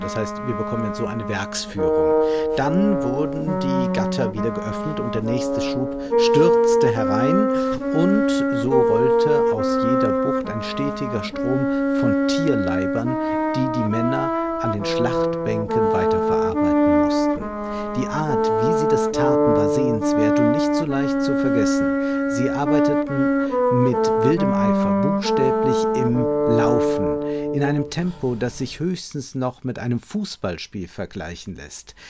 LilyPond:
\new Staff \with { instrumentName = "bassoon" } { \time 4/4 \tempo 4 = 69 gis2 dis4 cis4 | fis4 gis4 cis4 ais4 | c'4 cis'4 ais4 c'4 | gis4 cis'2 dis'4 |
e'4 e4 a4 d'4 | gis4 a4 d4 d'4 | cis'2 d'8 cis'8 b8 a8 | g4 a4 d2 | }